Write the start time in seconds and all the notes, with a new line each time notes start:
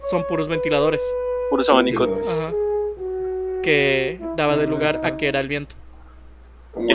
0.00 C#5
0.50 B4
2.02 A#4
2.48 G#4
2.96 F#4
4.19 E4
4.45 D#4